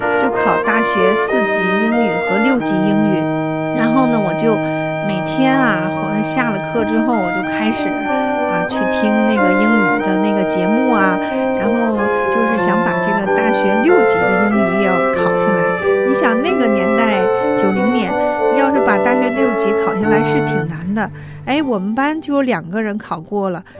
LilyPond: <<
  \new Staff \with { instrumentName = "trumpet" } { \time 4/4 \tempo 4 = 93 ais'8 c''8 d''4 dis''4 f''4 | g''1~ | g''2. f''8 g''8~ | g''4. gis''8 g''8 f''4 g''8~ |
g''2~ g''8 gis''4 a''8~ | a''8 g''4 f''4 e''4 d''8~ | d''4. e''4 fis''4.~ | fis''4 e''2 fis''4 | }
  \new Staff \with { instrumentName = "horn" } { \time 4/4 f'4 ais'2.~ | ais'1~ | ais'1~ | ais'8 d''4 c''4. ais'4~ |
ais'4. c''2~ c''8~ | c''8 b'4 c''8 d''8 e''8 c''4~ | c''8 b'4 c''2 b'16 a'16 | d''8 c''8 b'4 a'2 | }
  \new Staff \with { instrumentName = "trombone" } { \time 4/4 d'8 dis'8 f'4 dis'4. d'8 | dis'1~ | dis'1~ | dis'8 d'4 dis'4 f'4 dis'8~ |
dis'2~ dis'8 f'4. | e'8 d'4 a'4 g'4 a'8~ | a'8 g'2 a'4 fis'8 | d'2 cis'4 a4 | }
  \new Staff \with { instrumentName = "tuba" } { \time 4/4 ais4. a8 g4 ais4 | dis1~ | dis2~ dis8 dis'4. | d'8 c'8 b8 c'4 d'4 dis'8~ |
dis'4 d'8 c'8 ais8 gis8 g8 f8~ | f8 g4 a8 b8 c'4 f8~ | f8 g4 c'4 a8 d'8 c'8 | b8 a8 g4 a4 d4 | }
>>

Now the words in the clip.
就考大学四级英语和六级英语。然后呢，我就每天啊，下了课之后，我就开始啊去听那个英语的那个节目啊，然后就是想把这个大学六级的英语要考下来。你想那个年代，九零年，要是把大学六级考下来是挺难的。哎，我们班就有两个人考过了，